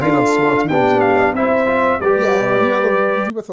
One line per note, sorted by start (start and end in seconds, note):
0.00 0.68 D4
0.00 0.66 F4
0.00 0.67 A4
0.00 0.67 F5
0.67 1.33 B3
0.67 1.35 D4
0.67 1.33 G4
0.67 1.00 G5
1.00 1.33 F5
1.33 1.99 C4
1.33 1.66 E4
1.33 1.99 C5
1.33 2.00 E5
1.66 1.99 F4
1.99 3.30 G3
1.99 3.30 G4
1.99 3.30 B4
1.99 3.30 D5